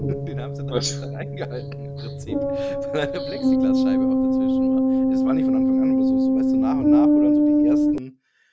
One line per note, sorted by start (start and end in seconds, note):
0.00 2.26 C#3
2.31 3.41 C#4
3.41 6.81 C4
6.81 7.94 D4